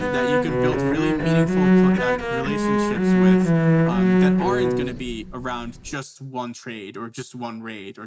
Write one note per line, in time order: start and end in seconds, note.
0.00 0.47 B3
0.47 0.72 B2
0.74 0.95 C#3
0.95 1.19 D#3
1.22 1.47 E3
1.47 1.96 F#3
1.97 2.19 B3
2.19 2.44 A#3
2.46 2.95 G#3
2.96 3.44 F#3
3.44 3.91 E3
3.91 4.40 F#3
4.43 4.92 B2